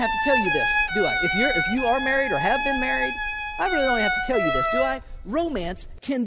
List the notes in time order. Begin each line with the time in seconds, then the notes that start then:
0.00 A5
0.44 G#5
0.88 F#5
1.76 G#5
3.64 F#5
4.32 E5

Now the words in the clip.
have to tell you this, do I? If you're if you are married or have been married, I really don't have to tell you this, do I? Romance can